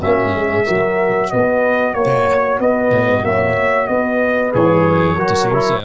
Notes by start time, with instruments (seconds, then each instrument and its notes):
0.00 tuba A#3, trombone C#4, horn F#4, trumpet E5
0.33 tuba G#3, horn G#4
0.64 tuba F#3, trombone F#4, horn A#4
1.30 tuba B3, horn B4, trumpet D#5
1.94 tuba A#3, trumpet C#5, horn C#5
2.59 tuba B3, horn B4, trumpet D#5
3.23 tuba A#3, horn C#5, trumpet E5
3.87 tuba B3, horn B4, trumpet D#5
4.52 tuba E3, trombone G#4, trumpet C#5
5.16 tuba F#3, trombone F#4, horn A#4
5.53 trombone E4